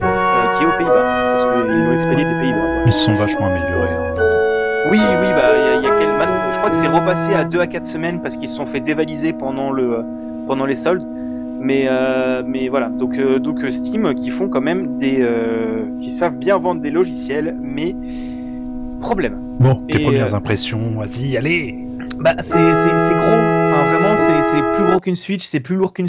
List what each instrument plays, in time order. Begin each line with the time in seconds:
0.00 tuba F#3, trombone F#4, horn A#4, trumpet C#5
0.82 tuba B3, horn B4, trumpet D#5
1.65 tuba E3, trombone E4, trumpet G#5
2.51 tuba E4
2.91 tuba D#4
3.32 tuba C#4, horn C#5
3.76 tuba B3
4.16 tuba A3, trumpet F#5
4.97 tuba B3, trombone D#4, horn B4
5.45 tuba A3
5.81 tuba G#3, trombone E4, trumpet G#5
6.25 tuba F#3
6.69 tuba E3
7.47 tuba B3, trombone D#4, trumpet F#5
22.49 tuba E3, trombone G#4, trumpet E5
24.18 tuba E4